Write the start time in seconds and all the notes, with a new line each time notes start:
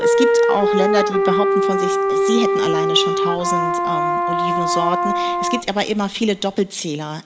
0.00 A#4
0.58 G#4
1.12 G4
3.39 F4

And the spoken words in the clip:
Es gibt auch Länder, die behaupten von sich, sie hätten alleine schon 1000 ähm, Olivensorten. Es gibt aber immer viele Doppelzähler.